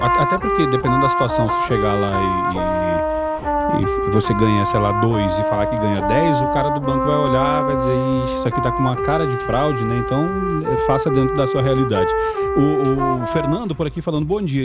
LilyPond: \new Staff \with { instrumentName = "trombone" } { \time 4/4 \tempo 4 = 141 f'4 g'4 f'4 dis'8 f'8 | g'4 f'4 dis'2 | d'4 g'4 f'2 | dis'2 d'2 |
c'1 | f'4 g'2.~ | g'4 a'4 g'2 | a'4 g'4. f'8 e'4 | }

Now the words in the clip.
at- Até porque, dependendo da situação, se chegar lá e, e, e você ganha, sei lá, dois e falar que ganha 10, o cara do banco vai olhar, vai dizer, Ixi, isso aqui tá com uma cara de fraude, né? Então, eh, faça dentro da sua realidade. O, o Fernando por aqui falando, bom dia,